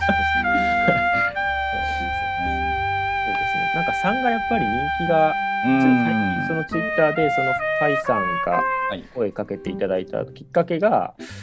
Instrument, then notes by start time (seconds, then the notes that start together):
trumpet
0.00 G5
0.43 F5
1.34 G5
6.71 D#5
7.15 F5
7.59 D#5
8.05 C#5
8.52 C5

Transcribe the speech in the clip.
しました。そうですよね。そうですね。なんか3がやっぱり人気が最近そのツイッターでそのファイさんがはい。声かけていただいたきっかけが